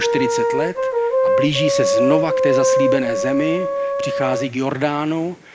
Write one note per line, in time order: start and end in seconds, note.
0.00 0.74 A#4
0.75 0.92 C5
0.92 1.10 A#4
1.10 1.47 C5
1.52 2.26 C#5
2.26 3.00 C5
3.00 4.50 C#5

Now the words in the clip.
40 let a blíží se znova k té zaslíbené zemi, přichází k Jordánu